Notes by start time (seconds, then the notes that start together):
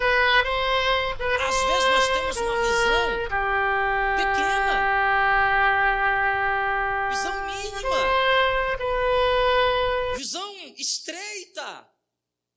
0.00 B4
0.44 C5
1.19 B4
1.39 C5
2.35 A#4
3.29 G4
7.83 C5
8.79 B4